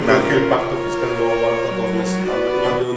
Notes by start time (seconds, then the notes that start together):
0.00 A#2 C#4 F4 A#4
0.57 A#3 F4 A#4 C#5
1.70 F#3 F#4
2.25 B3 B4 D5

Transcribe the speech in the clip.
yo creo nadie. que el pacto fiscal no aguanta dos meses más. más bien